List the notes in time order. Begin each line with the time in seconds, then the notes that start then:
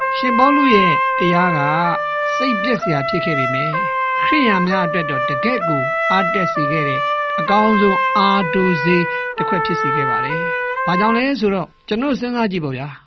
0.00 C5
1.84 D5
2.80 E5
3.72 C5
4.70 D5
5.60 E5
6.54 D5
7.47 C5
8.40 B4
9.37 A4
10.29 B4
10.75 C5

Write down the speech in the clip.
ရှင်ပေါလုရဲ့တရားကစိတ်ပြက်စရာဖြစ်ခဲ့ပေမယ့်ခရိယာများအတွက်တော့တကယ့်ကိုအားတက်စေခဲ့တဲ့အကောင်းဆုံးအာတိုစေတစ်ခွက်ဖြစ်စေခဲ့ပါတယ်။ဘာကြောင့်လဲဆိုတော့ကျွန်တော်စဉ်းစားကြည့်ပါဗျာ။